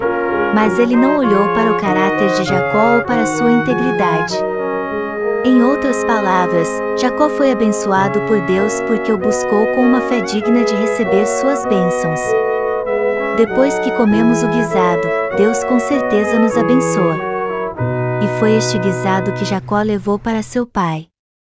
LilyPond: <<
  \new Staff \with { instrumentName = "trumpet" } { \time 4/4 \tempo 4 = 98 ais'4. c''8 cis''4 dis''4 | f''4 fis''4 gis''4 dis''4~ | dis''1~ | dis''4 e''2 dis''4~ |
dis''8 e''16 fis''16 e''2 dis''4~ | dis''4 e''4 fis''4 gis''4 | e''4 fis''8 e''8 dis''4 cis''4~ | cis''4 b'2. | }
  \new Staff \with { instrumentName = "horn" } { \time 4/4 f'4 fis'4 gis'4 ais'8 c''8 | cis''4 c''8 ais'8 gis'4 ais'4 | gis'1~ | gis'2 fis'2~ |
fis'4 b'4 cis''4 b'4~ | b'2 a'4 gis'4 | cis''2~ cis''8 b'4. | ais'4 fis'2. | }
  \new Staff \with { instrumentName = "trombone" } { \time 4/4 cis'4. dis'8 f'4 fis'4 | gis'4 fis'4. f'8 dis'8 cis'8~ | cis'8 ais8 c'2.~ | c'4 cis'2 b4 |
cis'4 gis'4 fis'2~ | fis'4 b8 cis'8 dis'4 e'4~ | e'4 fis'4. gis'16 a'16 gis'4 | fis'8 e'8 dis'2. | }
  \new Staff \with { instrumentName = "tuba" } { \time 4/4 ais8 gis8 fis4 f4 dis4 | cis4 dis4 f4 fis4 | gis1~ | gis4 cis4 ais4 b4 |
ais4 gis4 ais4 b4 | a4 gis4 fis4 e4 | a4 ais4 b4 e4 | fis4 b,2. | }
>>